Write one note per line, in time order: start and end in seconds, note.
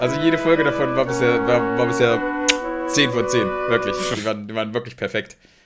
0.00 1.05 G#3
0.00 1.04 E4
0.00 1.04 B4
0.00 0.52 E5
0.54 1.04 D5
1.04 2.08 A#3
1.04 2.07 C#4
1.04 3.12 F#4
1.04 2.05 C#5
2.05 4.14 B3
2.05 2.59 D4
2.05 2.57 B4
2.61 3.12 E4
2.61 3.12 C#5
3.12 4.14 F#4
3.12 4.14 B4
3.12 4.14 D5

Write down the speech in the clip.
Also jede Folge davon war bisher, war, war bisher 10 von 10, wirklich. Die waren, die waren wirklich perfekt.